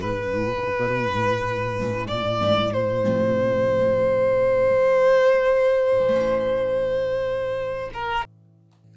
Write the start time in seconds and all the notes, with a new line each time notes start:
0.00 B4
2.07 D5
2.73 C5
7.93 A#4